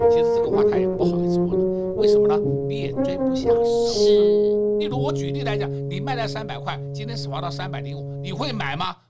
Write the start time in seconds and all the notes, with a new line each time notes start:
0.00 A#3
0.51 G#3
0.73 F#3
1.00 F3
1.50 F#3
1.96 G#3
2.43 C#3
2.96 C#4
3.18 C4
3.44 A#3
3.93 G#3
4.91 C#3